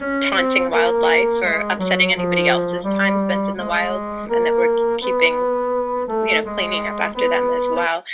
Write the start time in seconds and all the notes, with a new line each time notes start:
0.00 C#4
0.34 C4
0.72 A#3
1.43 G#3
1.78 F#3
2.15 F3
2.83 G3
3.57 G#3
4.28 A#3
5.00 B3
6.07 A3
6.44 G#3
7.14 B3